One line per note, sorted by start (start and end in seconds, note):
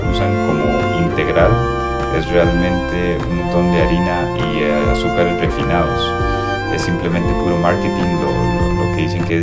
0.00 1.11 A3
0.00 2.22 F4
0.00 1.11 C5
0.00 1.09 F5
1.10 2.20 A#3
1.10 2.20 D5
1.10 3.28 G5
2.20 3.30 C4
2.20 3.29 E4
2.20 5.49 C5
3.29 4.37 F3
3.29 6.56 F4
3.29 4.38 A5
4.37 5.47 A3
4.37 5.47 F5
5.48 7.12 A#3
5.48 6.58 D5
5.48 7.10 G5
6.57 7.12 E4
6.57 9.30 C5
7.10 7.66 A3
7.10 9.30 F4
7.10 9.29 A5
7.66 8.20 G3
8.20 9.29 F3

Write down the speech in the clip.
usan como integral, es realmente un montón de harina y eh, azúcares refinados. Es simplemente puro marketing lo, lo, que dicen que